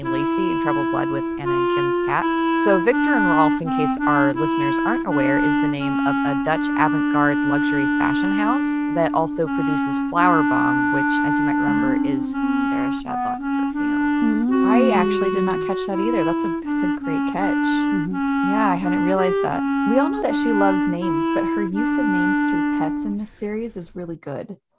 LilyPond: \new Staff \with { instrumentName = "clarinet" } { \time 4/4 \tempo 4 = 83 e'2 f'4 e'4 | d'4 c'8 d'8 e'4 d'4 | cis'4 d'2.~ | d'4 cis'4 d'2~ |
d'4 cis'4 b8 cis'8 d'4 | fis'2 e'4 d'8 cis'8 | d'4 cis'4 d'8 g'8 cis'4 | d'4 e'4 d'2 | }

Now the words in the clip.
and Lacey in Troubled Blood with Anna and Kim's cats. So, Viktor and Rolf, in case our listeners aren't aware, is the name of a Dutch avant garde luxury fashion house that also produces Flowerbomb, which, as you might remember, is Oh. Sarah Shadlock's perfume. I actually did Mm. not catch that either. That's a that's a great catch. Mhm. Yeah, I hadn't realized that. We all know that she loves names, but her use of names through pets in this series is really good.